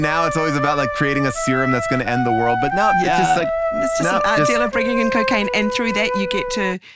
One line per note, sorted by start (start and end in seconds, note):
0.00 1.34 D5
1.34 2.01 E5
2.03 2.70 F#5
2.70 3.04 G5
3.04 3.38 F#5
3.38 4.02 E5
4.02 4.69 D5
4.72 5.38 C5
5.38 6.73 B4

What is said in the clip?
now it's always about like creating a serum that's going to end the world but no Yeah. it's just like it's just no, an art just- dealer bringing in cocaine, and through that you get to